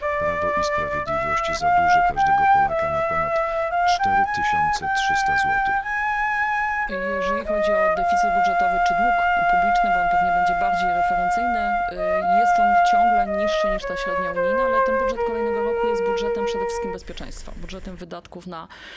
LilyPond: \new Staff \with { instrumentName = "flute" } { \time 4/4 \tempo 4 = 113 d''2 e''4 f''4 | g''4 e''2 f''8 g''8 | gis''4 g''2 gis''4~ | gis''4 cis''4 dis''4 f''4~ |
f''1~ | f''2~ f''8 dis''8 f''4~ | f''4 dis''4 cis''4 c''4~ | c''8 ais'2.~ ais'8 | }